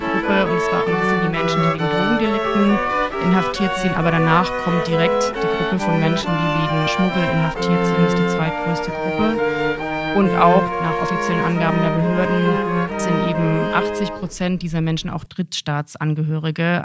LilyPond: <<
  \new Staff \with { instrumentName = "oboe" } { \time 4/4 \tempo 4 = 135 a'8 b'8 cis''4 d''4 e''4 | fis''4 e''4 d''4 e''4 | fis''4 d''4 dis''4 e''4 | fis''4 g''4 a''4 g''4~ |
g''4 f''2. | g''4 f''4 g''4 c''4 | cis''2 dis''4 c''4~ | c''8 cis''8 dis''4 c''2 | }
  \new Staff \with { instrumentName = "violin" } { \time 4/4 e'4 a'2 b'8 cis''8 | d''4 cis''4. b'8 ais'8 b'8 | cis''4 b'2. | a'4 b'4 d''2 |
c''8 ais'8 a'2 ais'4~ | ais'2. a'4 | ais'2. gis'4~ | gis'4 ais'4 gis'2 | }
  \new Staff \with { instrumentName = "trombone" } { \time 4/4 cis'8 d'8 e'4 fis'4 g'4 | a'4. g'8 fis'4 g'4 | fis'2. b4 | cis'4 d'8 e'8 f'2 |
e'4 c'2 d'4 | dis'4 ais4 dis'4 f'4~ | f'2 dis'2 | f'4 dis'2. | }
  \new Staff \with { instrumentName = "cello" } { \time 4/4 a2 fis4 e4 | d4 a4 b8 d'8 cis'8 b8 | ais8 fis8 b4. a8 gis4 | a4 g4 d'4 ais4 |
c'4 f2 ais4 | dis4 d4 dis4 f4 | ais4 gis4 g4 gis4 | g8 f8 g4 gis2 | }
>>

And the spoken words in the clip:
Gruppe und es, war, und das sind die Menschen, die wegen Drogendelikten inhaftiert sind. Aber danach kommt direkt die Gruppe von Menschen, die wegen Schmuggel inhaftiert sind. Das ist die zweitgrößte Gruppe. Und auch nach offiziellen Angaben der Behörden sind eben 80 Prozent dieser Menschen auch Drittstaatsangehörige,